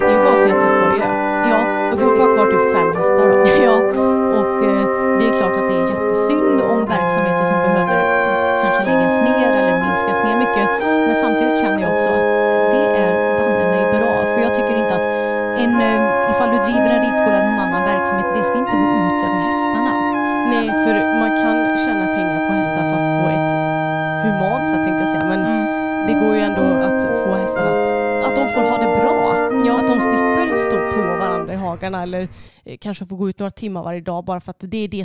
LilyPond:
<<
  \new Staff \with { instrumentName = "trumpet" } { \time 4/4 \tempo 4 = 61 g'8 a'8 b'4 c''4 d''4 | dis''2. gis''4 | g''4 gis''2 g''4 | gis''1~ |
gis''2. ais''4~ | ais''8 gis''8 g''2.~ | g''1 | f''2 dis''2 | }
  \new Staff \with { instrumentName = "horn" } { \time 4/4 d'4 g'4. fis'8 g'4~ | g'2 gis'8 ais'8 c''4 | cis''4 c''4 ais'2 | c''1 |
cis''4 dis''4 cis''8 b'8 ais'4~ | ais'1~ | ais'2. c''4~ | c''4 ais'4. a'8 ais'4 | }
  \new Staff \with { instrumentName = "trombone" } { \time 4/4 b8 c'8 d'4 c'4 b4 | c'2. f'4~ | f'4 dis'4 f'4 dis'4~ | dis'1 |
f'4 dis'4 f'2~ | f'4 dis'2.~ | dis'1~ | dis'4 d'4 dis'8 f'8 g'4 | }
  \new Staff \with { instrumentName = "tuba" } { \time 4/4 g2 a4 g4 | c'2 gis8 g8 f4 | ais4 c'4 cis'4 dis'4 | gis1 |
cis'4 c'4 cis'4 d'4~ | d'4 dis'2 dis4~ | dis4 dis'4. d'8 c'8 ais8 | gis4 ais4 c'4 ais4 | }
>>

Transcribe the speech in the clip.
det är ju bara att säga tack och adjö. Ja, De kommer precis. få ha kvar typ fem hästar då. Ja, och eh, det är klart att det är jättesynd om verksamheter som behöver mm, kanske läggas ner eller minskas ner mycket. Men samtidigt känner jag också att det är banne mig bra. För jag tycker inte att en, eh, ifall du driver en ridskola eller någon annan verksamhet, det ska inte gå ut över hästarna. Nej, för man kan tjäna pengar på hästar fast på ett humant sätt tänkte jag säga. Men Mm. det går ju ändå att få hästarna att att de får ha det bra. Ja. Att de slipper stå på varandra i hagarna eller eh, kanske få gå ut några timmar varje dag bara för att det är det